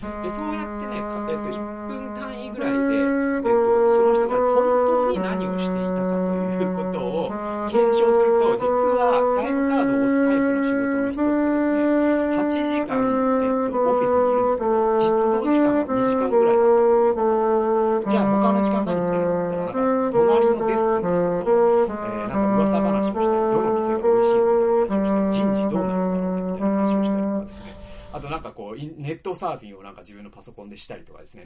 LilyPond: \new Staff \with { instrumentName = "bassoon" } { \time 4/4 \tempo 4 = 70 gis2. cis'4 | ais4 b4 fis2~ | fis8 gis8 ais4 b4 cis'4~ | cis'4 d'2 c'4 |
b4 a4 d'8 c'8 ais4 | a4 g4 f4 c'8 ais8 | a8 f8 ais8 gis8 g4 a4 | ais4 g4 fis4 g4 | }